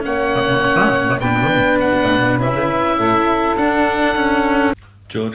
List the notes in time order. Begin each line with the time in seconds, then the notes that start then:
0.00 A#3 C#4 C#5 F#5
1.19 B3 D4 B4 G5
1.79 F#5
2.36 C#4 E4 E5
2.98 A4
3.55 D4 F#5
4.15 C#4